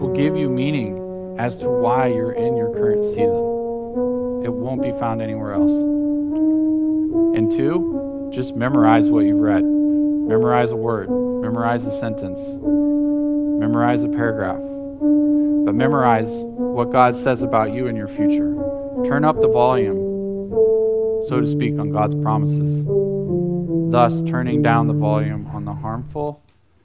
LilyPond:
\new Staff \with { instrumentName = "tuba" } { \time 4/4 \tempo 4 = 76 fis2 b4 ais8 gis8 | ais4 b4 cis'4 d'4 | dis'4 e'4 cis'4 d'4~ | d'4 a4 b4 cis'4 |
d'2 cis'4 d'4 | ais4 b4 cis'4 d'8 cis'8 | b8 a8 g4 a4 d4~ | d4 g8 f8 e4 d4 | }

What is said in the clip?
will give you meaning as to why you're in your current season. It won't be found anywhere else. And two, just memorize what you've read. Memorize a word, memorize a sentence, memorize a paragraph. But memorize what God says about you and your future. Turn up the volume, so to speak, on God's promises, thus turning down the volume on the harmful,